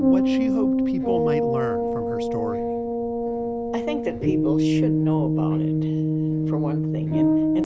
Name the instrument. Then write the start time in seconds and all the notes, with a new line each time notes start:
tuba
0.00 C4
1.03 A#3
4.22 D#3
7.11 D#4